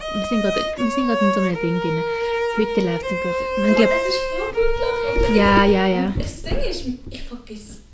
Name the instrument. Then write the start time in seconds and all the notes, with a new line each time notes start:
violin
0.00 D#5
0.77 C#5
1.53 A#4
3.02 C5
4.53 A#4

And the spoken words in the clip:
sind gerade wir sind gerade in so einem Ding drin. Heute läuft es gerade. Man glaubt, es ist voll gut gelaufen. ja, ja, ja. Das Ding ist, ich vergesse,